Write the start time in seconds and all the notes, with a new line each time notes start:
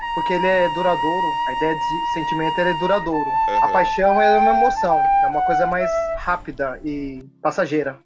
0.00 A#5
3.11 A5
4.00 G5
4.75 A5
4.87 G5
5.30 F#5
5.77 E5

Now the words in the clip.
porque ele é duradouro. A ideia de sentimento ele é duradouro. A Aham. paixão é uma emoção. É uma coisa mais rápida e passageira.